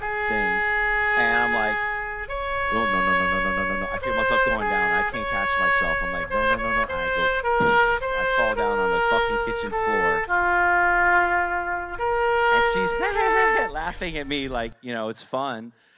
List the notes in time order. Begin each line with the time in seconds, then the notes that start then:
0.00 G#4
2.28 C#5
4.01 C5
4.59 G#4
5.12 C#5
6.30 C5
6.57 C#5
6.88 C5
7.43 A#4
8.01 C5
8.55 A#4
9.71 A4
10.27 F4
11.98 A#4
13.14 A4